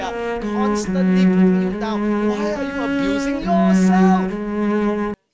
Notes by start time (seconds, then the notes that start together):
0.00 A#3
0.41 G#3
0.86 F#3
1.71 G#3
2.55 C#4
3.43 F#3
4.29 G#3